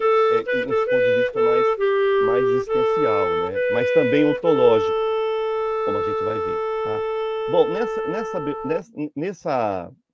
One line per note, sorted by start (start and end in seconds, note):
0.00 0.43 A4
0.46 0.68 B4
0.68 0.86 A4
0.86 1.31 B4
1.33 1.77 A4
1.77 2.66 G4
2.66 3.52 A4
3.52 4.40 B4
4.42 8.82 A4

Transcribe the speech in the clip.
é, nesse ponto de vista mais mais existencial, né? Mas também ontológico como a gente vai ver, tá? Bom, nessa, nessa, nessa,